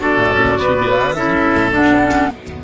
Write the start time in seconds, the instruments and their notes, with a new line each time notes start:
0.00 bassoon D4, clarinet F#4, oboe A4, flute D5
0.31 bassoon C#4
0.58 bassoon B3, oboe B4
1.13 bassoon C#4, clarinet E4, oboe A4, flute E5
1.71 clarinet D4, bassoon D4, flute F#5
2.02 clarinet C#4